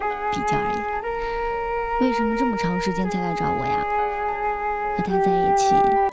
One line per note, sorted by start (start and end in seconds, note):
0.00 1.01 G#4
1.02 3.04 A#4
3.04 5.07 G#4
5.08 6.09 G4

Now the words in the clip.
比较而言，为什么这么长时间才来找我呀？和他在一起，